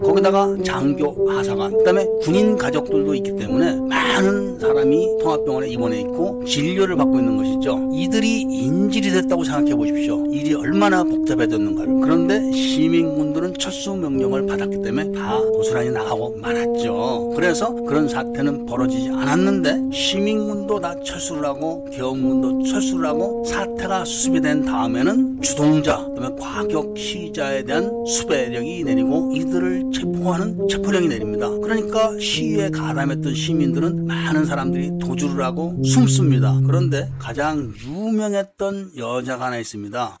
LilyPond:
\new Staff \with { instrumentName = "tuba" } { \time 4/4 \tempo 4 = 52 g8 fis8 g8 a8 b8 g8 c'8 b8 | a4 b4 c'2~ | c'16 d'4 dis'4 c'4 cis'8.~ | cis'16 g4 a4 ais4.~ ais16~ |
ais16 c'4 cis'2 c'8. | ais4 c'4 cis'4 gis4 | ais4 c'4 f8 g8 gis4 | dis4 e4 f4 c4 | }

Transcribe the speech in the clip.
거기다가 장교 하사관, 그다음에 군인 가족들도 있기 때문에 많은 사람이 통합병원에 입원해 있고 진료를 받고 있는 것이죠. 이들이 인질이 됐다고 생각해 보십시오. 일이 얼마나 복잡해졌는가를. 그런데 시민군들은 철수 명령을 받았기 때문에 다 고스란히 나가고 말았죠. 그래서 그런 사태는 벌어지지 않았는데 시민군도 다 철수를 하고 계엄군도 철수를 하고 사태가 수습이 된 다음에는 주동자, 그다음에 과격 시위자에 대한 수배력이 내리고 이들을 체포하는 체포령이 내립니다. 그러니까 시위에 가담했던 시민들은 많은 사람들이 도주를 하고 숨습니다. 그런데 가장 유명했던 여자가 하나 있습니다.